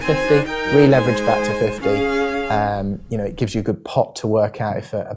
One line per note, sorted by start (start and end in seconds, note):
0.00 0.24 C4
0.00 1.77 D#4
0.00 0.46 C5
0.00 0.44 G#5
0.26 0.45 D4
0.45 0.89 D#4
0.45 0.91 A#4
0.45 0.90 G5
0.90 1.78 G#3
0.90 1.80 C5
0.90 1.78 G#5
1.79 2.67 C#4
1.79 2.69 C#4
1.79 2.68 G#4
1.79 2.69 F5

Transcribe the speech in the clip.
50, re leverage back to 50. Um, you know, it gives you a good pot to work out if a, a